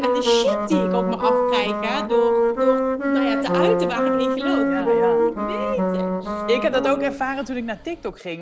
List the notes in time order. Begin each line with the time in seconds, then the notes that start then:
0.00 B3
0.24 A#3
0.45 G#3
0.70 F#3
1.19 B3
1.63 G#3
2.08 A#3
2.55 C4
2.98 C#4
3.47 F3
3.95 C4
4.38 C#4
4.84 A#3
5.35 G#3
5.76 F#3
6.24 G#3
6.70 C#3